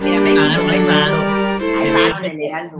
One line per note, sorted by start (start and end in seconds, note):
0.00 0.50 G3
0.00 0.49 A#3
0.00 0.53 D4
0.00 0.51 G4
0.51 1.07 F#3
0.51 1.04 D4
0.51 1.07 A4
0.51 1.59 D5
1.04 1.60 G3
1.04 1.57 G4
1.04 1.60 A#4
1.59 2.12 A3
1.59 2.12 E4
1.59 2.12 A4
1.59 2.12 C5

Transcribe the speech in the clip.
Mira, me Claro, hay varo. Hay Este, varo en el tengo Heraldo.